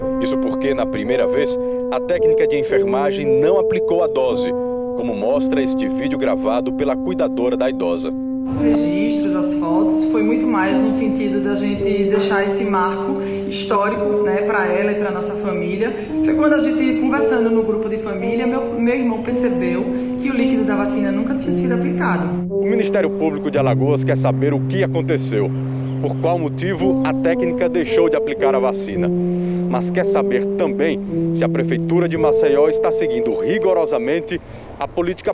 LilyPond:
\new Staff \with { instrumentName = "tuba" } { \time 4/4 \tempo 4 = 56 c'4 b4 a8 g8 a4 | b4 c'2. | d'4 dis'4 c'4 g4~ | g4 gis2 dis'4 |
a4 ais4 b4 c'4 | f4 g4 c2~ | c4 c'8 b8 a8 g8 f4 | g4 e4 a2 | }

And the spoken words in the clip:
Isso porque, na primeira vez, a técnica de enfermagem não aplicou a dose, como mostra este vídeo gravado pela cuidadora da idosa. Os registros, as fotos, foi muito mais no sentido da gente deixar esse marco histórico né, para ela e para nossa família. Foi quando a gente, conversando no grupo de família, meu, meu irmão percebeu que o líquido da vacina nunca tinha sido aplicado. O Ministério Público de Alagoas quer saber o que aconteceu, por qual motivo a técnica deixou de aplicar a vacina. Mas quer saber também se a Prefeitura de Maceió está seguindo rigorosamente a política